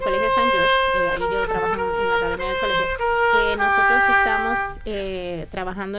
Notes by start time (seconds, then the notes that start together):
0.00 C5
1.19 A#4
1.47 A4
1.77 A#4
2.38 C5
2.99 A#4
3.57 G4